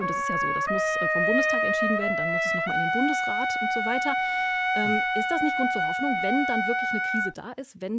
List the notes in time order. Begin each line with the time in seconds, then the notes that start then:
0.00 C#5
0.66 D#5
1.99 E5
2.66 F#5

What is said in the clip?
Und das ist ja so, das muss äh, vom Bundestag entschieden werden, dann muss es nochmal in den Bundesrat und so weiter. Ähm, ist das nicht Grund zur Hoffnung, wenn dann wirklich eine Krise da ist, wenn